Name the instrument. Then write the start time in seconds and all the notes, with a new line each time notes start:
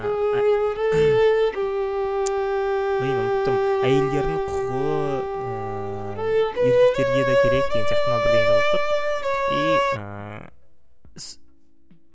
violin
0.00 G#4
0.76 A4
1.54 G4
6.14 A4
6.56 B4
6.94 C#5
7.70 D5
9.22 C#5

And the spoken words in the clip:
блин ұмытып тұрмын әйелдердің құқығы ә, еркектерге де керек деген сияқты ма бірдеңе жазылып тұр и ә,